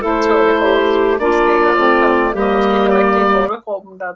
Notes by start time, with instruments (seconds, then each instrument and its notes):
0.00 bassoon A3, saxophone E4, clarinet A4, oboe C5
0.62 clarinet G4
1.17 bassoon A#3, saxophone D4, clarinet F4, oboe D5
1.76 bassoon A3, saxophone C4
2.32 bassoon G3, saxophone A#3, clarinet G4, oboe D#5
2.89 oboe D5